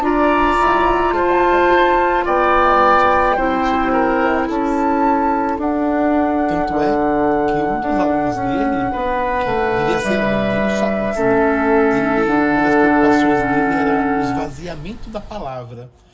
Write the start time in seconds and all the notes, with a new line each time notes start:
0.00 D4 F4 D5 A#5
0.60 E4
1.13 F4 C5 A5
2.25 B3 D5 G5
3.36 C4 E4 C5
3.92 A#4
4.47 C#4 A4 A5
5.58 D4 F#5
6.70 D3
7.81 D4
8.34 C#4
8.91 B3 B4
9.45 A3
10.03 G3 E5
11.15 A3 C#4 A4
12.26 D3 D4 F#5
13.37 C#4